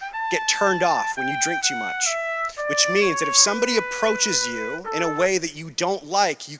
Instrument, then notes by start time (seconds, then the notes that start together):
trumpet
0.00 G5
0.12 A5
1.16 G5
1.62 F#5
2.05 E5
2.56 D5
3.00 C#5
3.45 B4
4.84 A4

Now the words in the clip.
get turned off when you drink too much. Which means that if somebody approaches you in a way that you don't like, you